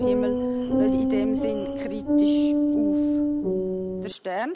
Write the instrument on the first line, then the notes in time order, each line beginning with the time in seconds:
tuba
0.00 B3
0.70 C4
1.37 C#4
2.06 D4
3.43 F#3